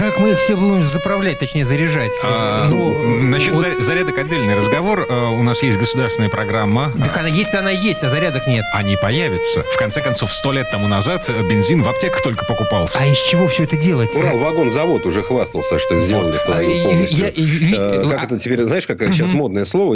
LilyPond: \new Staff \with { instrumentName = "violin" } { \time 4/4 \tempo 4 = 112 c''4 cis''2 b'4~ | b'4 ais'4 fis'2 | b'4 ais'2.~ | ais'4 dis''2 d''8 dis''8 |
f''8 d''8 ais'4 c''8 d''8 dis''4~ | dis''4 ais'4 c''4 d''4 | c''4. ais'2~ ais'8~ | ais'4 c''4 d''4 c''4 | }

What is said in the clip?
как мы их все будем заправлять, точнее заряжать? а, Ну, Насчет вот- заря- зарядок отдельный разговор. Э, У нас есть государственная программа. Так она есть, она есть, а зарядок нет. Они появятся. В конце концов, сто лет тому назад э, бензин в аптеках только покупался. А из чего все это делать? Урал-вагонзавод уже хвастался, что сделали Вот. свою А, полностью. я- и- как а- это теперь, знаешь, как сейчас модное слово?